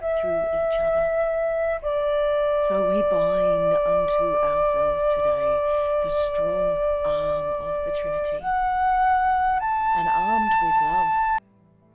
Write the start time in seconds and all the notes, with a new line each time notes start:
0.00 E5
1.81 D5
8.40 F#5
9.59 A5